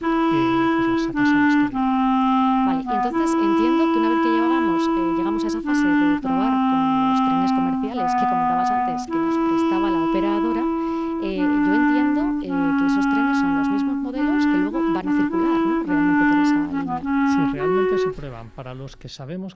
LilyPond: \new Staff \with { instrumentName = "clarinet" } { \time 4/4 \tempo 4 = 106 e'2 d'4 c'4~ | c'4 b8 e'2~ e'8~ | e'2 d'4 c'4~ | c'2 b2 |
e'1 | d'2 cis'2~ | cis'4 d'4 e'8 d'8 e'4 | d'4. cis'16 b16 cis'4 fis'4 | }